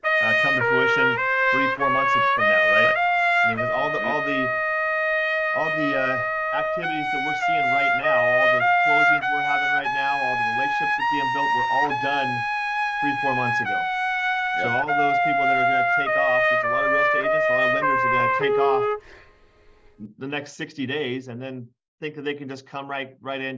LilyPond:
\new Staff \with { instrumentName = "trumpet" } { \time 4/4 \tempo 4 = 101 dis''4 ais'4 c''4 cis''4 | dis''4 f''4 dis''2~ | dis''2.~ dis''8 fis''8~ | fis''8 f''4 dis''4 f''4 fis''8~ |
fis''8 gis''2 ais''4. | gis''2. fis''4~ | fis''4 f''2 dis''4 | d''4 dis''4 c''4 gis'4 | }